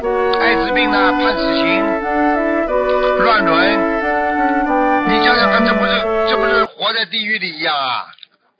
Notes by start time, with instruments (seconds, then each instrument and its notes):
0.00 bassoon A#3, clarinet F#4, oboe C#5, flute F#5
0.37 clarinet E4
0.66 bassoon B3, clarinet D4, oboe B4
1.32 bassoon C#4, clarinet E4, flute E5
1.68 oboe A4
1.99 clarinet D4, bassoon D4, flute F#5
2.34 clarinet E4, flute E5
2.66 bassoon B3, clarinet F#4, oboe B4, flute D5
3.32 bassoon C#4, clarinet E4, oboe A4, flute E5
4.00 clarinet D4, bassoon D4, flute F#5
4.36 bassoon C#4
4.65 bassoon B3, oboe D5, flute G5
5.02 bassoon A3, flute F#5
5.34 bassoon G3, clarinet B4, flute E5
5.98 bassoon A3, clarinet A4, oboe C#5
6.34 clarinet G4